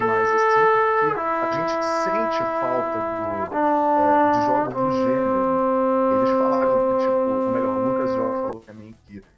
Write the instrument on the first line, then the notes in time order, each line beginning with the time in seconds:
trombone
0.00 A4
1.16 E4
3.52 D4
4.71 C4